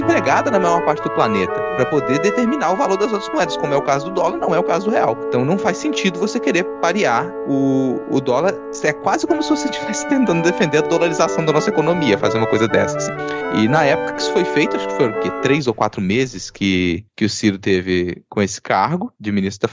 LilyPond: <<
  \new Staff \with { instrumentName = "trumpet" } { \time 4/4 \tempo 4 = 123 a'4. b'8 cis''4 dis''4 | e''4 cis''2 d''4 | e''1~ | e''1~ |
e''2. fis''4~ | fis''4 g''4 fis''4 e''4 | fis''4 e''4 fis''8 e''8 fis''4 | g''4 fis''4 e''2 | }
  \new Staff \with { instrumentName = "horn" } { \time 4/4 e'4 fis'8 gis'8 a'2 | b'4 a'2 gis'8 fis'8 | e'4 a'2.~ | a'1~ |
a'1~ | a'4 b'4 fis'4 b'8 a'8~ | a'8 b'8 cis''4 d''4 a'4 | b'4 fis'4 b'4 a'8 g'8 | }
  \new Staff \with { instrumentName = "trombone" } { \time 4/4 cis'4 d'4 e'4 fis'4 | e'2. d'4 | cis'1~ | cis'1~ |
cis'2. d'4~ | d'2.~ d'8 cis'8 | d'4 e'4 a'8 g'8 fis'8 e'8 | d'2. cis'4 | }
  \new Staff \with { instrumentName = "tuba" } { \time 4/4 a,4 a2 gis8 fis8 | gis4 a2 b4 | cis'4 a2.~ | a1~ |
a2. d'4 | cis'4 b4 a4 g4 | fis8 d8 a4 d4 d'8 c'8 | b4 a4 g4 a4 | }
>>